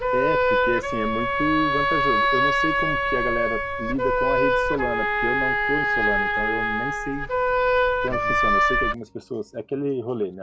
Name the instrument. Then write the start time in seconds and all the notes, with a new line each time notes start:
oboe
0.00 B4
0.82 C#5
3.97 B4
4.77 G#4
7.29 B4
8.11 D5